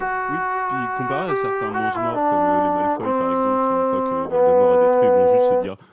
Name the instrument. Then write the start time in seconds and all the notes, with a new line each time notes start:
trombone
0.00 F#4
1.28 G4
1.73 F#4
1.95 E4
2.14 D4
3.03 C4
4.29 B3